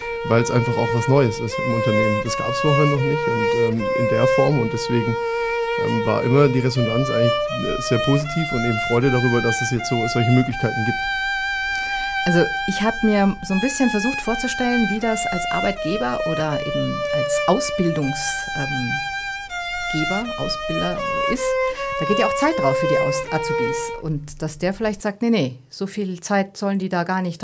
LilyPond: \new Staff \with { instrumentName = "violin" } { \time 4/4 \tempo 4 = 80 ais'2 c''4 cis''4 | ais'4 c''4 ais'2~ | ais'4 d''4 dis''4 f''4 | g''4 f''4 g''2~ |
g''2 gis''4 g''4 | f''4 dis''4 d''2 | g''2 f''4 dis''4 | cis''8 c''8 cis''4 c''4 ais'4 | }